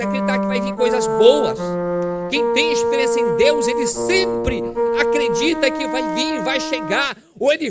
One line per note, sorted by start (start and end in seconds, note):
0.00 0.76 G3
0.76 1.55 A3
1.56 2.33 F3
2.33 3.91 A#3
3.94 4.73 A#2
4.74 5.49 A#3
5.49 7.07 D#4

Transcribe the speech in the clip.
É acreditar que vai vir coisas boas. Quem tem experiência em Deus, ele sempre acredita que vai vir, vai chegar, ou ele